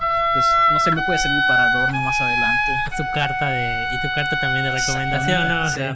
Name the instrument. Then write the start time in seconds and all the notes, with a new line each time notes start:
oboe
0.00 E5
0.95 F#5
1.93 G#5
2.91 F#5